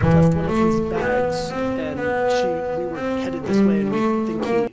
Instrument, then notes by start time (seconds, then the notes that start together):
double bass
0.01 E3
0.47 A3
1.00 B3
1.49 C4
1.96 B3
2.95 C4
3.46 G3
3.91 A3
4.44 A#3